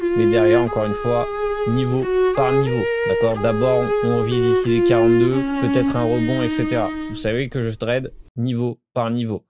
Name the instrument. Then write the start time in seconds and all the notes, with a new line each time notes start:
viola
0.00 F4
0.67 G#4
2.02 F#4
2.34 G#4
2.66 A#4
3.35 G#4
4.31 F#4
4.65 F4
5.31 C#4
5.94 D#4